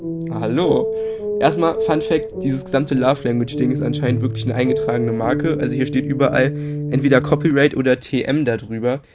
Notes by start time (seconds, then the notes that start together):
0.00 E3
0.62 A3
1.18 G#3
1.73 A3
2.34 F#3
2.93 C#3
3.50 D3
4.06 A2
4.64 A3
5.23 D3